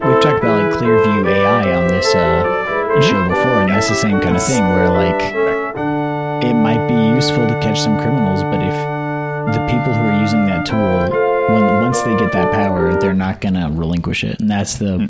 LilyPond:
<<
  \new Staff \with { instrumentName = "trumpet" } { \time 4/4 \tempo 4 = 146 a'4 b'4 c''4 d''4 | e''2 d''4 c''4 | d''4 e''4 fis''2 | e''2 fis''2~ |
fis''1~ | fis''2. f''4~ | f''2 g''4 f''4~ | f''4 d''2 ais'4 | }
  \new Staff \with { instrumentName = "horn" } { \time 4/4 e'4 gis'4 a'4 b'4 | c''2~ c''8 b'8 a'4 | g'8 fis'8 e'4 a'4 b'4~ | b'4 a'2.~ |
a'1~ | a'1~ | a'2 c''2~ | c''4 ais'4 a'4 g'4 | }
  \new Staff \with { instrumentName = "trombone" } { \time 4/4 c'4 e'2 g'4~ | g'4 a'4. e'4. | d'4 a'8 g'8 fis'8 e'8 d'4~ | d'4 cis'4 d'2~ |
d'1~ | d'1~ | d'2 e'4 f'4~ | f'2 d'2 | }
  \new Staff \with { instrumentName = "tuba" } { \time 4/4 a4 e4 a4 g4 | c'8 b8 a8 g8 fis8 gis8 a4 | b4 cis'4 d'8 cis'8 b8 a8 | g4 a4 d2~ |
d1~ | d1~ | d4 d'4 c'8 ais8 a4~ | a4 ais4 fis4 g4 | }
>>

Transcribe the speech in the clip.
We've talked about like Clearview AI on this uh, Mhm. show before, and Yeah. that's the same kind of thing where like Exactly. it might be useful to catch some criminals, but if the people who are using that tool, when once they get that power, they're not going to relinquish it, and that's the Mhm.